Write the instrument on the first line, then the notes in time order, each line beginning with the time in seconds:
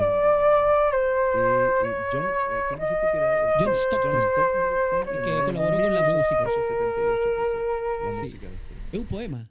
flute
0.00 D5
0.91 C5
1.83 C#5
2.78 D#5
3.65 C5
5.05 C#5
5.55 D#5
6.45 A#4